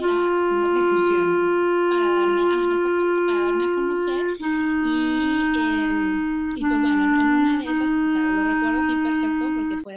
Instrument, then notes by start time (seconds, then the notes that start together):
clarinet
0.00 F4
4.39 D#4
6.59 D4
7.63 D#4